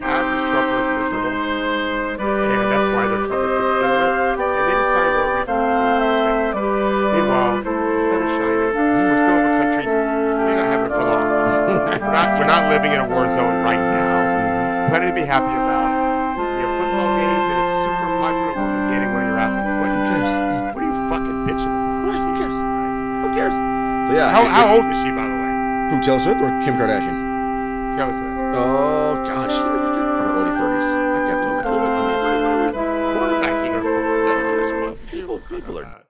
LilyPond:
<<
  \new Staff \with { instrumentName = "flute" } { \time 4/4 \tempo 4 = 55 c''2 d''4 dis''8 f''8 | g''4 f''8 e''8 d''4 c''4 | f''4 e''4 d''4 e''4 | f''2 g''4 a''4~ |
a''4 g''4. f''8 e''4~ | e''1~ | e''2. d''4 | g''4 f''4 e''4 c''4 | }
  \new Staff \with { instrumentName = "oboe" } { \time 4/4 g'4 c''4 b'4 c''4 | d''4 c''4 b'4 a'4~ | a'4. g'8 f'4 g'4 | a'2 c''2~ |
c''2 b'4 g'4~ | g'1~ | g'1~ | g'4 c''4 b'4 a'4 | }
  \new Staff \with { instrumentName = "clarinet" } { \time 4/4 dis'2 g'2~ | g'4 c'4 g'8 f'8 e'4 | d'4 cis'4 a4 ais4 | c'2 dis'4 f'4~ |
f'8 e'8 d'8 c'8 d'4 c'4~ | c'1~ | c'2. d'4~ | d'4 c'8 d'8 e'2 | }
  \new Staff \with { instrumentName = "bassoon" } { \time 4/4 c'4 gis4 g4 c'4 | b4 a4 g4 a4 | d'4 a4 d4 g4 | f2 c'4 gis8 g8 |
f4 g2 c4~ | c1~ | c2 c'2 | b4 a4 gis4 a4 | }
>>